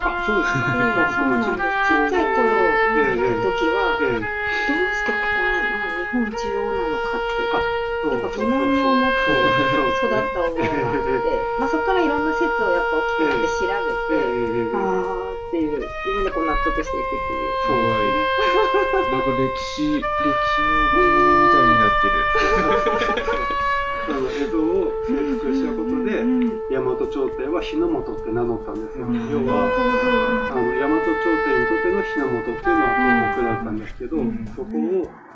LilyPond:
\new Staff \with { instrumentName = "oboe" } { \time 4/4 \tempo 4 = 57 f'4. g'8 a'4 ais'4 | gis'2 ais'2 | c''2 ais'2~ | ais'2. dis''8 cis''8 |
c''2. d''4~ | d''2 cis''4 a'4~ | a'1 | b'4 a'2 g'4 | }